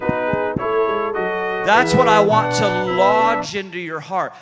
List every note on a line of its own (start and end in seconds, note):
0.00 0.59 B3
0.00 0.57 D#4
0.00 0.26 F#4
0.00 0.57 B4
0.26 0.55 G#4
0.57 0.87 A3
0.57 1.13 E4
0.57 1.74 A4
0.57 1.13 C#5
0.87 1.16 G#3
1.13 1.74 F#3
1.13 1.71 F#4
1.13 1.70 D#5
1.70 2.29 E3
1.70 2.29 B3
1.70 2.32 G#4
1.70 2.28 E5
2.29 2.87 B2
2.29 2.87 D4
2.29 3.46 B4
2.29 2.86 F#5
2.86 3.46 B3
2.86 3.16 E4
2.86 3.44 E5
3.19 3.46 D4